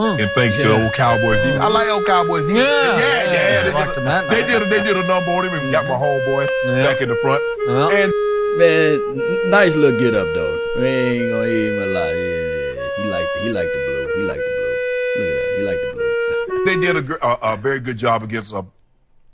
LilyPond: \new Staff \with { instrumentName = "clarinet" } { \time 4/4 \tempo 4 = 113 cis''2 c''4 gis'4~ | gis'4 ais'4 c''4 cis''4~ | cis''2.~ cis''16 c''8.~ | c''4~ c''16 ais'4 gis'4.~ gis'16~ |
gis'4~ gis'16 ais'2~ ais'8.~ | ais'4 b'2. | cis''4. b'4 ais'8 b'4~ | b'2 ais'4 fis'4 | }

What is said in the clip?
and thanks to the old Cowboys defense. I like old Cowboys defense. Yeah. yeah, yeah. They, did, a, they did a, they did a number on him and got my homeboy back in the front. Yeah. And Man, nice little get up though. We ain't gonna even lie. Yeah, yeah, yeah. He liked he liked the blue. He liked the blue. Look at that. He liked the blue. they did a, a, a very good job against uh,